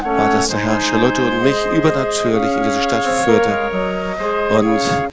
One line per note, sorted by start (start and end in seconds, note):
0.00 0.47 A3
0.00 0.49 C#4
0.00 0.48 C#5
0.00 0.46 F#5
0.47 2.32 G#3
0.47 1.39 D#4
0.47 2.32 C5
0.47 1.40 G#5
1.39 3.24 G#4
1.39 2.32 D#5
2.32 3.01 C#4
2.32 4.16 C#5
2.32 3.70 F5
3.04 3.26 C4
3.24 3.47 A#3
3.24 4.16 A#4
3.47 3.70 G#3
3.70 4.18 F#3
3.70 4.62 D#5
4.18 4.65 G#3
4.18 5.10 G#4
4.18 4.61 C5
4.61 5.10 C#3
4.61 5.07 C#5
4.61 5.10 F5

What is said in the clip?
war, dass der Herr Charlotte und mich übernatürlich in diese Stadt führte und